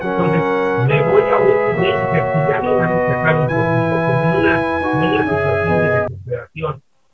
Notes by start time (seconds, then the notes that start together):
0.00 F#3 C#4 A#4 F#5
0.86 G#3 G#4 B4 E5
1.72 A#3 F#4 C#5
2.60 B3 B4 D#5
3.47 E3 E4 G#5
4.37 E4
4.80 D#4 F#4
5.23 C#4 G#4 E5
5.67 B3 D#5